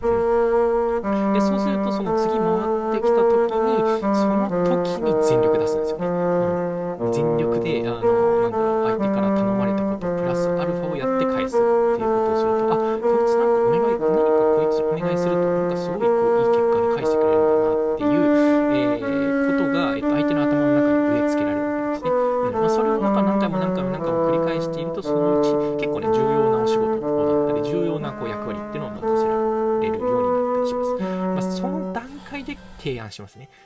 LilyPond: \new Staff \with { instrumentName = "bassoon" } { \time 4/4 \tempo 4 = 60 ais4 g4 a4 ais8 a8 | g8 f8 dis4 f4 ais,4 | ais8 a8 g4 f4 c'8 ais8 | a4 ais4 dis4 f4 |
ais4 dis4 d'4 cis'4 | d'2 b8 a8 g8 fis8 | e4 d4 a4 d4 | gis4 a4 b4 fis4 | }